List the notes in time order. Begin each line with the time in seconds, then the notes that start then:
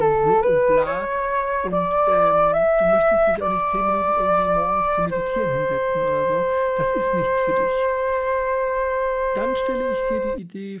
0.00 A4
0.42 B4
0.85 C#5
1.71 D5
2.53 E5
3.40 D5
5.10 C5